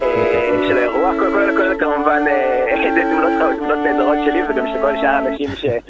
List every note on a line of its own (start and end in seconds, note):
0.00 0.44 E4
0.00 0.44 G#4
0.00 0.87 B4
0.00 1.79 E5
0.44 0.90 D4
0.44 0.89 F#4
0.89 1.79 C#4
0.89 1.78 E4
0.89 5.37 A4
1.78 2.68 D4
1.78 2.66 F#5
2.66 3.59 C#4
2.66 3.60 E4
2.66 3.56 G5
3.58 4.46 D4
3.58 4.49 D4
3.58 4.47 F#5
4.46 5.36 A3
4.46 5.38 C#4
4.46 5.37 E5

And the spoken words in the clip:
של האירוע, כולל כמובן אה, תמונות, נהדרות שלי וגם של כל שאר האנשים